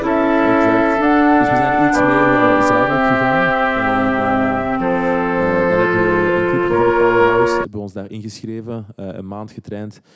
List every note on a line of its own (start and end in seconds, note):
0.00 0.98 C#4
0.00 0.95 E4
0.00 1.92 A4
0.07 1.02 E5
0.98 2.88 D4
0.98 1.92 D4
0.98 1.96 F#5
1.92 2.87 B3
1.92 4.78 G4
1.92 2.88 D5
2.87 3.83 C4
2.87 5.74 C4
2.87 4.79 E5
3.85 4.79 C3
4.79 6.68 F3
4.79 6.70 A4
4.79 6.70 C5
5.74 7.64 F4
6.68 7.63 A#3
6.68 7.64 A#4
6.68 7.64 C#5